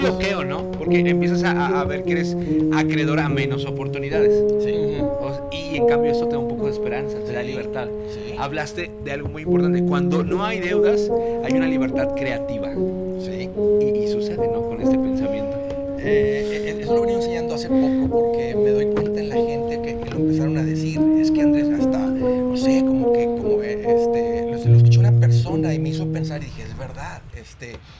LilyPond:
\new Staff \with { instrumentName = "tuba" } { \time 4/4 \tempo 4 = 73 fis4 f4 fis8 f8 dis4 | cis4 gis4 cis'4 ais4 | gis2.~ gis8 f8~ | f8 fis8 gis8 ais8 c'8 cis'4 fis8~ |
fis8 gis4 ais8 c'8 cis'4 gis8~ | gis8 ais4 c'8 ais8 gis4 ais8~ | ais8 dis4 dis'8 d'8 c'8 b8 c'8 | ais8 gis8 ais4 ais,4 dis4 | }